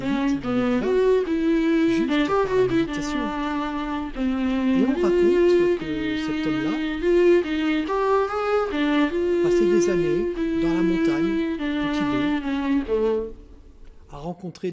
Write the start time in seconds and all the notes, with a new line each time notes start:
0.00 C#4
0.43 B3
0.82 F#4
1.26 E4
2.08 D4
2.27 G4
2.46 F#4
2.70 E4
2.87 D4
4.15 C4
4.95 F4
5.80 D#4
7.01 F4
7.44 D#4
7.87 G4
8.28 G#4
8.71 D4
9.10 F4
10.36 E4
11.59 D4
12.41 C#4
12.87 A3